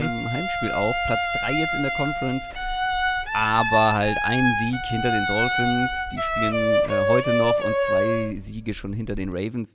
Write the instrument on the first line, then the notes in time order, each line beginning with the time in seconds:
violin
0.00 F5
2.55 F#5
3.26 A5
4.00 G#5
4.72 F#5
6.16 E5
6.51 D5
6.88 C#5
7.24 D5
7.60 C#5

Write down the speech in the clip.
einem Heimspiel auch. Platz drei jetzt in der Conference aber halt ein Sieg hinter den Dolphins. Die spielen äh, heute noch und zwei Siege schon hinter den Ravens.